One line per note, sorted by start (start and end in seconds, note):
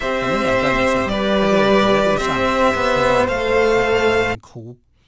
0.00 1.05 C4
0.00 3.28 G4
0.00 1.10 C5
0.00 1.08 E5
1.05 2.14 G3
1.05 2.19 B4
1.05 2.16 D5
2.16 2.74 C4
2.16 4.35 C5
2.16 3.25 E5
2.74 3.28 B3
3.27 4.35 A3
3.27 4.35 A4
3.27 4.35 F5